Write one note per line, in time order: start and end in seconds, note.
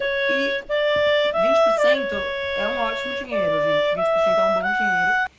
0.00 0.63 C#5
0.68 1.32 D5
1.32 1.78 E5
1.78 1.94 D5
1.94 3.26 C#5
3.31 3.96 D5
3.96 4.62 E5
4.62 5.27 F#5